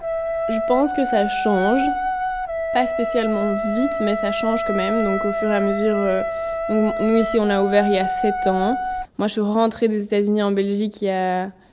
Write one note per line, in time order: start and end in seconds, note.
0.00 0.82 E5
0.82 2.46 F#5
2.46 7.39 E5
7.40 9.05 F#5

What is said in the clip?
Je pense que ça change, pas spécialement vite, mais ça change quand même. Donc au fur et à mesure, euh, nous ici on a ouvert il y a 7 ans. Moi je suis rentrée des États-Unis en Belgique il y a,